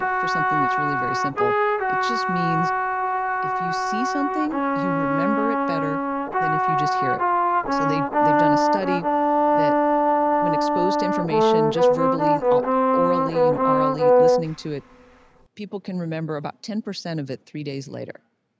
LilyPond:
\new Staff \with { instrumentName = "trombone" } { \time 4/4 \tempo 4 = 133 fis'2. gis'4 | fis'1~ | fis'2 cis'2~ | cis'2 fis'2 |
f'4 cis'4 d'4. cis'8 | d'1~ | d'4 a4 b8 c'8 d'8 b8 | c'4. b8 c'4 b4 | }